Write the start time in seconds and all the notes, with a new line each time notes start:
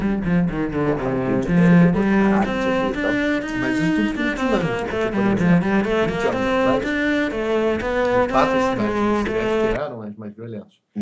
0.00 G3
0.24 F3
0.49 D#3
0.73 D3
0.97 C3
1.47 F3
1.93 G3
2.45 C4
2.94 D4
3.41 D#4
4.15 D4
4.37 C4
4.61 A#3
4.90 A3
5.12 G3
5.39 F3
5.61 G3
5.84 A3
6.08 A#3
6.32 C4
6.83 D4
7.31 A3
7.80 B3
8.29 C4
8.76 G#3
9.27 A3